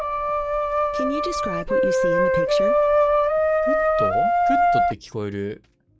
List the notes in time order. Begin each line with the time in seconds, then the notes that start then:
0.00 D5
1.68 C5
2.47 D5
3.28 D#5
4.10 F5